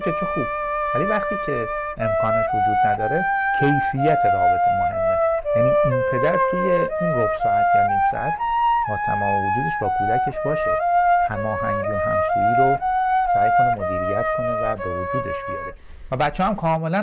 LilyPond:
\new Staff \with { instrumentName = "flute" } { \time 4/4 \tempo 4 = 122 d''1 | e''4 fis''4 g''2 | f''2 e''4 d''4 | c''2 dis''4 f''4 |
g''8 gis''8 ais''4 gis''2 | fis''4 dis''4 f''4 cis''4 | dis''4 f''4 fis''4 f''4 | dis''2 cis''2 | }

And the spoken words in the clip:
که چه خوب. ولی وقتی که امکانش وجود نداره کیفیت رابطه مهمه. یعنی این پدر توی اون ربع ساعت یا نیم ساعت با تمام وجودش با کودکش باشه. هماهنگی و همسویی رو سعی کنه مدیریت کنه و به وجودش بیاره. و بچه هم کاملا